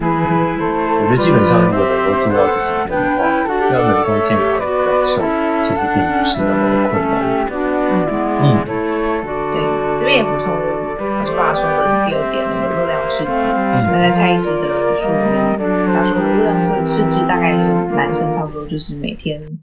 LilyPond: <<
  \new Staff \with { instrumentName = "flute" } { \time 4/4 \tempo 4 = 104 b'4 c''4 d''4 e''4 | fis''4 g''4 fis''4 e''4 | d''4 e''4 fis''4 e''4~ | e''4 d''2 cis''4 |
d''1 | g''4 e''2 f''4~ | f''4 d''4 dis''4 d''8 c''8 | ais'2 a'4 ais'4 | }
  \new Staff \with { instrumentName = "flute" } { \time 4/4 gis'4 a'4 b'4 c''4~ | c''4 b'4 a'8 d''8 cis''4 | b'4 a'2 b'4 | a'8 g'8 fis'4 e'4 a'4~ |
a'2. b'8 c''8 | d''4 c''2. | ais'8 a'8 ais'2 a'4 | g'2 f'2 | }
  \new Staff \with { instrumentName = "clarinet" } { \time 4/4 e'2 f'4 g'4 | a'4 d'8 e'8 fis'16 g'16 a'4 g'8 | fis'4 e'4 d'8 cis'8 d'4 | cis'4 d'4 b4 e'4 |
fis'2. g'4~ | g'2. c'4 | f'2 ais8 c'8 d'4~ | d'4 c'2 ais4 | }
  \new Staff \with { instrumentName = "cello" } { \time 4/4 e4 a4 g8 f8 c'4 | b8 a8 b8 cis'8 d'4 a4 | b4 cis'4 d'4 g4 | a4 b4 gis4 a4 |
d2. g8 a8 | b8 g8 c'4 ais4 a8 g8 | f4 ais4 g4 fis4 | g8 f8 e4 f4 d4 | }
>>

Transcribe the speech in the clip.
嗯我觉得基本上如果能够做到这几点的话，要能够健康自然瘦，其实并不是那么的困难。嗯，嗯对，这边也补充就是老师爸爸说的第二点，那个热量赤字。嗯那在蔡医师的书里面，他说的热量赤赤字大概就男生差不多就是每天